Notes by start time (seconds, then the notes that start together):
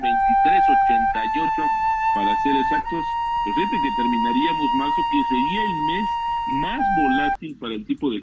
0.00 G5
1.13 A5
2.84 A#5
6.78 G5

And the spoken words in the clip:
23.88 para ser exactos. Pero fíjate que terminaríamos marzo, que sería el mes más volátil para el tipo de